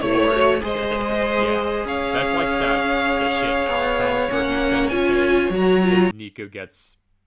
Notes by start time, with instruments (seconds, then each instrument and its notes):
0.00 cello A3, viola E4, violin C#5
0.32 viola F#4
0.61 cello G#3, viola G#4, violin C5 D#5
1.84 cello C#4, violin C#5 F5
3.67 cello B3
4.29 cello A#3, viola C#4, violin F#5
4.88 cello C#4, viola F4, violin G#5
5.49 cello F#3, viola F#4
5.56 violin A#5
5.82 viola F4